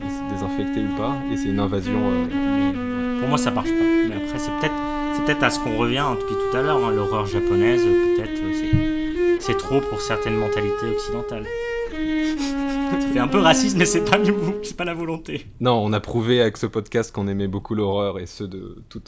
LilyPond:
\new Staff \with { instrumentName = "viola" } { \time 4/4 \tempo 4 = 131 cis'1 | b4 cis'4 b2 | e'4 d'2.~ | d'4 g'2. |
f'2 dis'2 | f'8 g'8 gis'2.~ | gis'4 ais'4 dis'4 cis'4~ | cis'4 c'4 gis2 | }